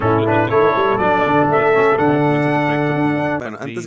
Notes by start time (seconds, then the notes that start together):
0.00 A2 C#4 E4 A4
0.26 D4 B4
0.49 A3 E4 A4 C#5
0.75 G3
0.98 F#3 D4 D5
1.26 D3
1.47 A3 E5
1.73 C#4
1.97 D3 D4 F#5
2.94 D4